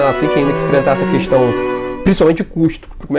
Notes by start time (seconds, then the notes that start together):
0.00 B3 F#4 B4 E5
0.23 D5
0.41 E3 G4 C#5
0.82 F#3 F#4 A#4
1.07 E4
1.25 B2 D4 F#4 B4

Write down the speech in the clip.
ela tem que ainda que enfrentar essa questão, principalmente de custo, como